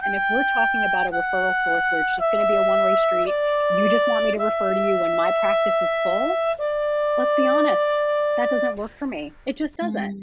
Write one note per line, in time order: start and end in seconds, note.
0.00 1.09 G5
1.11 2.19 F#5
2.19 3.26 E5
3.26 4.35 D5
4.37 6.56 E5
6.58 8.76 D5